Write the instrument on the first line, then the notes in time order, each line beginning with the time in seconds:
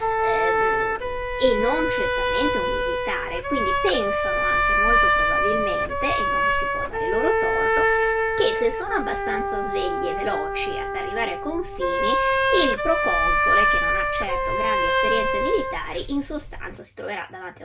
oboe
0.00 A4
1.00 B4
3.42 C#5
3.93 D5
5.88 C#5
6.92 A4
8.84 G4
11.79 C5
12.76 D5
14.27 C5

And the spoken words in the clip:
ehm, e non certamente un militare, quindi pensano anche molto probabilmente, e non si può dare loro torto, che se sono abbastanza svegli e veloci ad arrivare ai confini, il proconsole, che non ha certo grandi esperienze militari, in sostanza si troverà davanti a